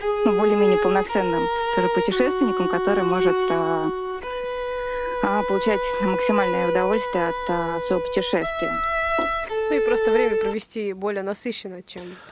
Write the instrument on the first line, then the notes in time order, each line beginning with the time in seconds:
violin
0.00 G#4
1.08 A#4
2.10 F#4
4.22 B4
8.41 E5
9.49 A4